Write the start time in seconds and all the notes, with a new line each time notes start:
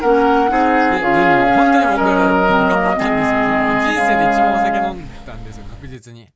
0.00 A#3 C#4 A#4 F#5
0.48 C4 D#4 G#4
1.00 C#4 F4 F5
1.46 C#4
1.96 F#3 A#4 D#5
2.47 C4
2.72 A#3
2.95 G#3 C4 G#4
3.94 C#3 G#3 F5